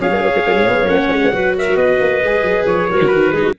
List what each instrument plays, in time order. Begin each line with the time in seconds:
0.00 tuba C#4, viola G#4, clarinet C#5, trumpet F5
0.67 tuba B3
0.86 tuba A#3, viola C#4, trumpet F#5
1.10 tuba G#3
1.31 tuba F#3, viola F#4, clarinet B4
1.57 clarinet A#4, trumpet E5
1.75 tuba B3, clarinet B4, trumpet D#5
1.99 tuba A#3
2.22 tuba G#3, viola G#4
2.42 tuba F#3
2.65 tuba F3, trumpet C#5
2.89 tuba F#3, viola F#4, clarinet A#4
3.07 tuba D#3, trumpet B4
3.32 tuba G#3, viola D#4, clarinet G#4
3.42 clarinet F#4